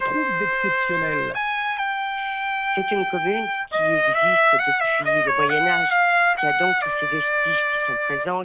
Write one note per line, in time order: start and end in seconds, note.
0.00 1.34 C5
1.34 1.77 G#5
1.77 3.67 G5
3.71 4.14 D#5
4.14 4.59 E5
4.59 4.80 F#5
4.80 5.03 E5
5.05 5.27 D#5
5.27 5.49 C#5
5.49 5.90 F#5
5.90 6.35 F5
6.37 6.81 F#5
6.81 8.27 D5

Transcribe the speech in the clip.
trouve d'exceptionnel? C'est une commune qui existe depuis le Moyen Âge, qui a donc tous ces vestiges qui sont présents,